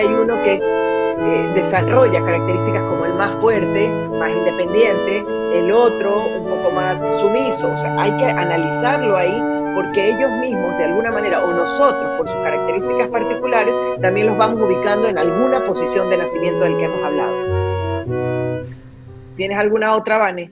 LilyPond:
<<
  \new Staff \with { instrumentName = "clarinet" } { \time 4/4 \tempo 4 = 103 a'8 b'8 c''4 b'4 a'4~ | a'2 b'4 cis''4 | d''4 cis''2 d''4 | e''4 fis''2.~ |
fis''8 g''8 a''4 g''4 fis''4~ | fis''4 e''4 dis''8 cis''8 dis''4 | b'4 dis''4 e''4 dis''4 | cis''2. b'4 | }
  \new Staff \with { instrumentName = "saxophone" } { \time 4/4 e'8 gis'8 a'4 gis'4 e'4~ | e'1~ | e'2. fis'4 | a'1~ |
a'2 b'4 cis''4~ | cis''4 ais'4 b'8 ais'8 b'4 | fis'4 b'4 cis''4 b'4~ | b'2 ais'4 fis'4 | }
  \new Staff \with { instrumentName = "horn" } { \time 4/4 c'8 d'8 e'4. d'8 cis'4~ | cis'2 gis4 a4 | b4 a2~ a8 d'8~ | d'8 cis'8 d'2.~ |
d'4 e'4 d'4 cis'4~ | cis'4 fis'4. e'8 fis'4 | dis'4 fis'2. | gis'4 fis'4. e'8 dis'4 | }
  \new Staff \with { instrumentName = "tuba" } { \time 4/4 c'8 b8 a4 e4 a,4~ | a,4 cis4 e4 a4 | gis4 a2 fis8 d8 | a4 d2. |
d'4 cis'4 b4 ais4~ | ais4 fis4 b2 | b,4 b4 ais4 b4 | e4 fis4 fis,4 b,4 | }
>>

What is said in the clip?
hay uno que eh, desarrolla características como el más fuerte, más independiente, el otro un poco más sumiso, o sea, hay que analizarlo ahí porque ellos mismos de alguna manera o nosotros por sus características particulares también los vamos ubicando en alguna posición de nacimiento del que hemos hablado. ¿Tienes alguna otra, Vane?